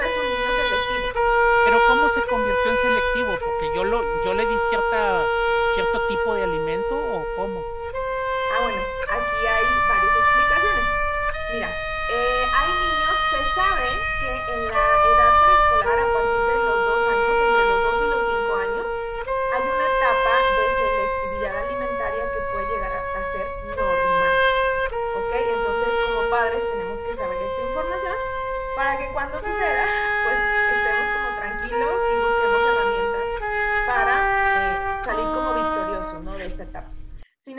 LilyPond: \new Staff \with { instrumentName = "oboe" } { \time 4/4 \tempo 4 = 53 b'4 ais'4 b'4 ais'4~ | ais'2. c''4 | d''2 dis''2~ | dis''4 d''4 ais'2~ |
ais'4 c''2 cis''4~ | cis''4 c''4 ais'2 | c''2 gis'2 | ais'4. gis'8 g'4 dis'4 | }